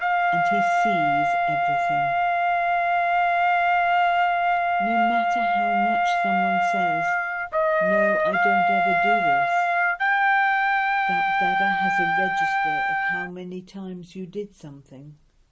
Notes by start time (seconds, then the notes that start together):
0.00 F5
7.52 D#5
8.32 F5
9.98 G5